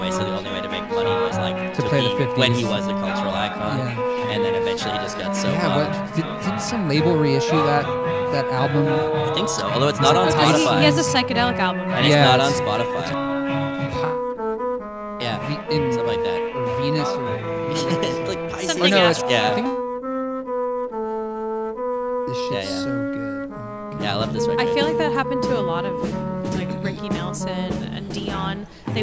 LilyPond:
\new Staff \with { instrumentName = "bassoon" } { \time 4/4 \tempo 4 = 69 fis8 gis8 ais8 fis8 b4 g4 | gis8 b8 ais8 gis8 g4 gis4 | ais4 b4 dis4 gis8 ais8 | b4 fis4 b4 cis'4 |
b8 a16 b16 gis4 ais4 b4 | e2 b4 c'8 b8 | a4 b4 cis'4 gis4 | ais4 b4 fis4 gis8 fis8 | }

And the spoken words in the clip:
way. So the only way to make money was like To play the be when he was a cultural icon. Yeah. And then eventually he just got so. yeah. bummed. What did, didn't some label reissue that that album? I think so. Although it's not on He, Spotify. he has a psychedelic album, and right? it's Yeah, not on it's- Spotify. Yeah. V- in Something like that. or Venus or I don't know what it's like Pisces. Or Something no, else. Yeah. I think this shit's Yeah, yeah. so good. Oh my god. Yeah, I love this record. I feel like that happened to a lot of like Ricky Nelson and Dion. They